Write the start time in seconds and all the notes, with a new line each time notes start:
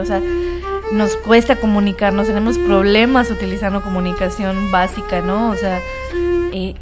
0.00 F4
0.61 G4
0.83 A4
1.22 A#4
2.04 A4
2.45 F4
2.86 A#4
3.68 G#4
4.50 C#5
4.93 G#4
5.52 A#4
5.70 C5
6.10 F4